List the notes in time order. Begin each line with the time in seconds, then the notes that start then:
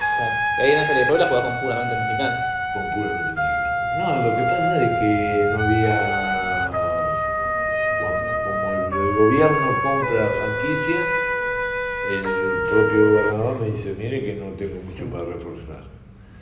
0.00 G#5
1.13 F#5
3.36 F5
5.58 F#5
6.72 D#5
8.91 C#5
10.02 B4
12.24 A#4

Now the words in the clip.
Claro. Y ahí en Ángeles de Puebla jugás con puramente mexicano. con puramente mexicano. No, lo que pasa es que no había, cuando, como el, gobierno compra la franquicia, el propio gobernador me dice, mire que no tengo mucho para reforzar.